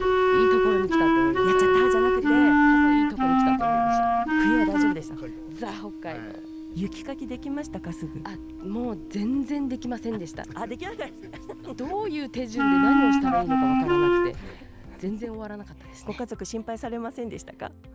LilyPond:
\new Staff \with { instrumentName = "clarinet" } { \time 4/4 \tempo 4 = 134 fis'2 e'4 fis'4~ | fis'4 d'2 c'4 | ais4. dis'4 d'8 dis'4~ | dis'1~ |
dis'1~ | dis'1~ | dis'1 | cis'4. c'16 ais16 c'4 f'4 | }